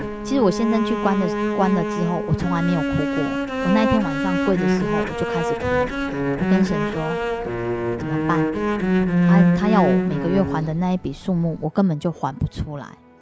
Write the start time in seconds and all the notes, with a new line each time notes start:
0.00 G#3
2.43 C#4
3.48 C4
4.01 C#4
4.56 F#3
4.81 G#3
5.08 A#3
5.61 B3
5.90 C#4
6.12 C#3
6.39 F#3
6.67 G#3
6.92 A#3
7.45 A#2
8.00 D#3
8.53 G#3
8.81 F#3
9.07 F3
9.59 F#3
10.10 C#3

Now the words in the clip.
其实我先生去关了关了之后，我从来没有哭过。我那一天晚上跪的时候，我就开始哭了。我跟神说：“怎么办？他他要我每个月还的那一笔数目，我根本就还不出来。